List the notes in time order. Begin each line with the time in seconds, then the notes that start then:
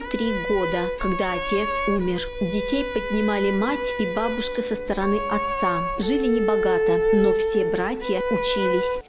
0.00 B4
0.99 C#5
1.99 B4
5.00 C#5
6.02 A4
8.00 B4